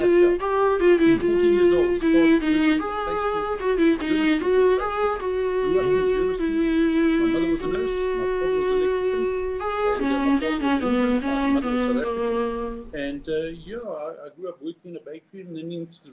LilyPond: \new Staff \with { instrumentName = "viola" } { \time 4/4 \tempo 4 = 150 f'4 g'4 f'8 e'8 f'4~ | f'4 e'4 dis'4 gis'4~ | gis'4 fis'8 e'8 dis'4 fis'4 | gis'4 fis'2. |
e'2. fis'4~ | fis'1 | gis'4 cis'4 dis'8 cis'8 b4 | cis'4 b4 ais2 | }